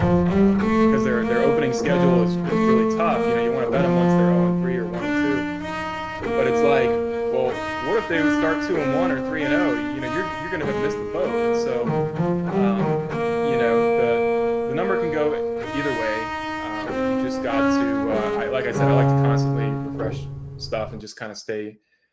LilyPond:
\new Staff \with { instrumentName = "double bass" } { \time 4/4 \tempo 4 = 96 f8 g8 a4 ais4 f4 | a4 ais4 f2 | d'4 dis'4 ais2 | dis'4 d'4 c'4 d'4 |
dis'4 gis4 ais4 dis8 f8 | g8 dis8 ais2.~ | ais4 dis'2 c'4 | cis'4 gis4 cis2 | }